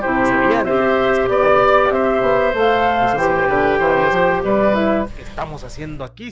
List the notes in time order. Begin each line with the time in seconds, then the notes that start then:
0.00 C3 E4 G4 C5
0.64 C4 G4 C5 E5
1.28 B3 D5
1.90 C4 C5 E5
2.21 B3
2.53 A3 A4 F5
3.15 E3 G4 G5
3.48 D3 B4
3.78 E3 C5
4.12 F3
4.44 G3 B4 D5
4.73 E4 E5